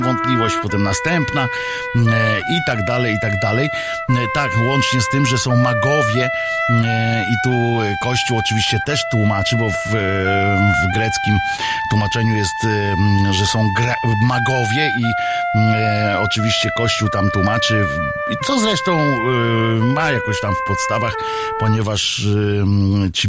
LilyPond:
\new Staff \with { instrumentName = "trumpet" } { \time 4/4 \tempo 4 = 88 e'4 b'2 d''8 fis''8 | e''2 c''2 | d''4 e''4 fis''4 g''4~ | g''4 e''2 f''4 |
g''4 a''2.~ | a''4 g''4 f''2 | e''4 d''2 c''4~ | c''4 b'4 c''4 a'4 | }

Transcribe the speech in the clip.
wątpliwość, potem następna mm, e, i tak dalej, i tak dalej. E, tak, łącznie z tym, że są magowie i tu Kościół oczywiście też tłumaczy, bo w, w greckim tłumaczeniu jest, że są magowie i oczywiście Kościół tam tłumaczy, co zresztą ma jakoś tam w podstawach, ponieważ ci